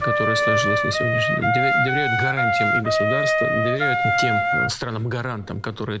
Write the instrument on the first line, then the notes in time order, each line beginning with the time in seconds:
trumpet
0.00 D5
0.92 D#5
1.41 F5
1.87 F#5
2.36 F5
2.84 D#5
3.79 F5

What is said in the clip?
которая сложилась на сегодняшний день, доверяют гарантиям и государства, доверяют тем э, странам-гарантам, которые